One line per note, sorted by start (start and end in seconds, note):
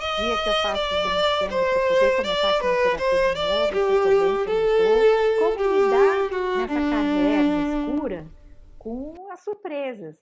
0.00 0.74 D#5
0.74 1.48 D5
1.50 2.24 C5
2.24 2.60 D5
2.60 2.97 B4
2.98 3.34 C5
3.34 3.71 D5
3.72 4.46 G4
4.46 5.57 A4
5.57 6.31 G4
6.31 6.68 F#4
6.68 8.16 D4